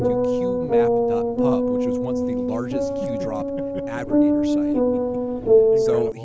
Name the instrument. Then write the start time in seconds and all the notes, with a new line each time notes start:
tuba
0.00 B3
0.68 A#3
1.36 B3
2.70 C#4
4.10 D4
4.74 B3
5.45 A3